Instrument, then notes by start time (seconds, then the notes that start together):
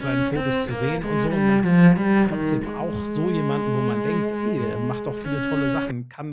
cello
0.00 C#4
0.35 C4
0.69 A#3
1.02 G#3
1.30 G3
1.63 F3
1.96 G3
2.29 D#3
2.64 G#3
5.24 C#4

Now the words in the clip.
seinen Fotos zu sehen und so. Und man sieht trotzdem auch so jemanden, wo man denkt, ey, der macht doch viele tolle Sachen, kann